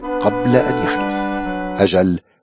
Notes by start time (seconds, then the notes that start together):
0.00 B3 D4 B4 F#5
0.49 A3
0.95 G3
1.43 F#3